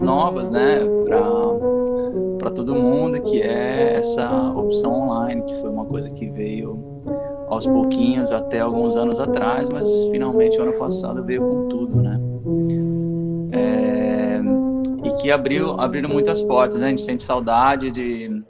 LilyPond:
\new Staff \with { instrumentName = "tuba" } { \time 4/4 \tempo 4 = 112 fis4 gis4 ais4 b4 | fis4 b4 gis4 ais4 | c'8 gis8 cis'2 cis4~ | cis4~ cis16 cis'4 c'4 cis'8.~ |
cis'16 ais4 b4 gis4 a8.~ | a16 fis4 b4 b,4 e8.~ | e4~ e16 b4.~ b16 c'4 | cis'4 fis4 gis2 | }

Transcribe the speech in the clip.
novas, né, para para todo mundo, que é essa opção online, que foi uma coisa que veio aos pouquinhos até alguns anos atrás, mas finalmente o ano passado veio com tudo, né? É, e que abriu abriram muitas portas, né? A gente sente saudade de,